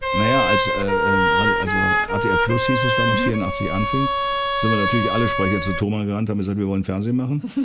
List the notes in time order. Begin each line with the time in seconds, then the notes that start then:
0.02 C5
0.87 A#4
1.66 G#4
2.08 A#4
2.48 C5
3.33 C#5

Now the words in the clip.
Naja, als äh, äh, also RTL Plus hieß es damals, 84 anfing, sind wir natürlich alle Sprecher zu Thomas gerannt, haben gesagt, wir wollen Fernsehen machen.